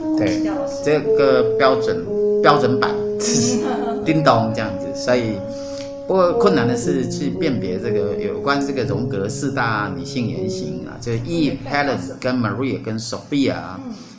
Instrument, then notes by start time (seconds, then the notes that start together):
tuba
0.00 D#4
0.51 C#4
1.03 A3
2.05 G#3
4.03 C#4
6.31 A#3
6.83 F3
7.34 F#3
7.82 G#3
8.84 C#3
10.34 F#3